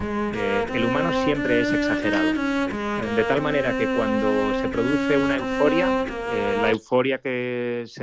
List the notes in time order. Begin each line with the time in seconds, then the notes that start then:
0.00 G#3
0.34 A#3
0.68 C4
1.35 D4
2.02 D#4
2.35 C#4
2.71 G#3
3.03 A#3
3.37 C4
4.74 C#4
5.39 C4
6.09 A#3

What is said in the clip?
eh, el humano siempre es exagerado. Eh, de tal manera que cuando se produce una euforia, eh, la euforia que,